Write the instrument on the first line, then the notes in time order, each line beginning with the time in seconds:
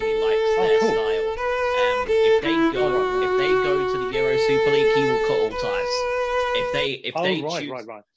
violin
0.00 A4
1.36 B4
2.07 A4
2.44 E4
2.75 F#4
4.12 A4
5.50 B4